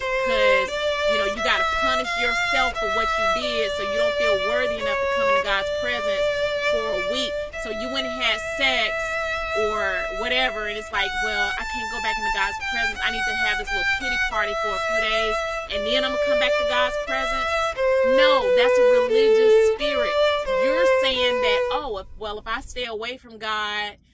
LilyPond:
\new Staff \with { instrumentName = "violin" } { \time 4/4 \tempo 4 = 88 c''4 d''4 e''4 f''4 | e''4 d''2 cis''4 | d''2. e''4~ | e''1 |
fis''4 a''4. g''8 fis''4 | g''8 fis''8 e''2 d''4~ | d''4 e''4 c''4 b'4 | a'4 d''4 c''4 b'4 | }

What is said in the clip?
because you know you got to punish yourself for what you did so you don't feel worthy enough to come into god's presence for a week. So you went and had sex or whatever. And it's like, well, I can't go back into God's presence. I need to have this little pity party for a few days and then I'm to come back to God's presence. No, that's a religious spirit. You're saying that, oh, if, well, if I stay away from God